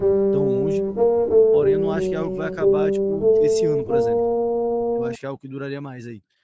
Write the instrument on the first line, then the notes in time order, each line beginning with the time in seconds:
tuba
0.00 G3
0.96 A#3
1.30 A3
1.62 G3
1.94 F#3
2.60 G3
3.20 A3
3.89 A#3